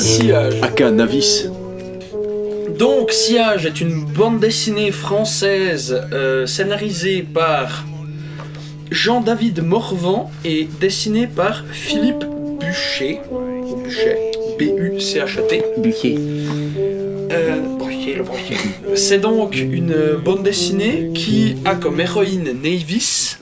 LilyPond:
\new Staff \with { instrumentName = "tuba" } { \time 4/4 \tempo 4 = 86 a,4 a8 gis8 fis4 gis4 | a4 d2.~ | d1~ | d1~ |
d4 d'4 cis'4 b4 | a4 g4 a4 d4 | g4 c'4 fis4 g4 | c8 e8 g8 f8 e8 c8 f4 | }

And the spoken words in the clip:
Sillage. Aka Navis. Donc, Sillage est une bande dessinée française euh, scénarisée par Jean-David Morvan et dessinée par Philippe Buchet. Ou Buchet. B-U-C-H-E-T. Euh. C'est donc une bande dessinée qui a comme héroïne Navis.